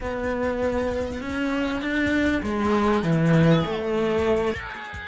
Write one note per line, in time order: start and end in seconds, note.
0.01 1.21 B3
1.21 1.81 C#4
1.81 2.42 D4
2.42 3.03 G#3
3.03 3.63 E3
3.65 4.54 A3